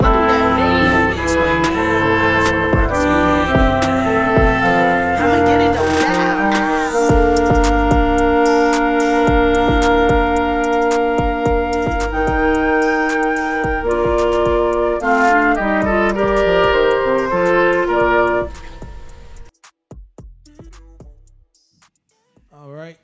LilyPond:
<<
  \new Staff \with { instrumentName = "flute" } { \time 4/4 \tempo 4 = 104 a'2 b'4 c''4~ | c''4 d''4 e''2 | f''2 g''2 | f''1~ |
f''1~ | f''4 g''2. | d''2 f''4 dis''4 | d''4 c''2 d''4 | }
  \new Staff \with { instrumentName = "oboe" } { \time 4/4 e'4 a'4 gis'4 a'4~ | a'4 g'2 a'4~ | a'4 ais'2.~ | ais'1~ |
ais'1~ | ais'1~ | ais'2 f'4 g'8 a'8 | ais'2 a'4 ais'4 | }
  \new Staff \with { instrumentName = "clarinet" } { \time 4/4 c'2 e'2~ | e'4 d'4 c'2~ | c'4 d'4 dis'2 | d'1~ |
d'1~ | d'4 dis'2. | f'2 c'8 d'8 dis'8 f'8 | g'2 f'2 | }
  \new Staff \with { instrumentName = "bassoon" } { \time 4/4 a4 f4 e4 a4~ | a4 b4 c'4 a4 | f4 ais4 dis8 f8 g8 dis8 | ais1~ |
ais1~ | ais4 dis2. | ais2 a4 g4~ | g8 f8 dis8 c8 f4 ais,4 | }
>>